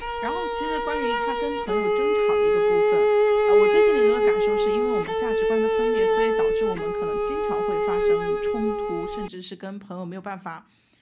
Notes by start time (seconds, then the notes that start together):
0.00 A#4
1.66 G#4
5.06 A4
6.77 G#4